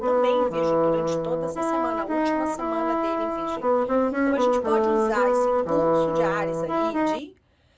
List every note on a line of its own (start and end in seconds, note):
0.00 0.49 B3
0.49 1.52 E3
1.55 2.06 E4
2.08 2.57 D#4
2.57 3.60 E4
3.60 3.86 B3
3.88 4.11 C4
4.11 4.35 C#4
4.35 4.61 B3
4.63 5.13 A3
5.13 5.64 B3
5.65 6.67 E3
6.67 6.93 E4
6.93 7.18 D#4